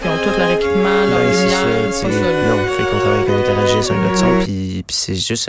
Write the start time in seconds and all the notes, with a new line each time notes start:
0.00 C4 G#4 D#5 G#5
0.59 C#4 C#5 F5
2.05 D4 F#4 B4 F#5
2.67 A#3 C#5
3.26 B3 B4 D#5
3.85 F#3 A#4 C#5
4.17 E4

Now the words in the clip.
qu'ils ont tout leur équipement, leur Ben, lumière. C'est pas ça, là. Non, fait qu'on travaille avec un éclairagiste, un gars de son, puis, puis c'est juste